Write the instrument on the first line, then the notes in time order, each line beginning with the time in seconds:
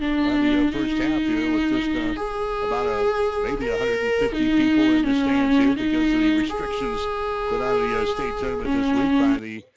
viola
0.00 D4
0.72 D#4
2.16 G#4
3.61 A#4
4.32 D#4
5.03 C#4
5.76 D#4
6.49 G#4
8.65 C#4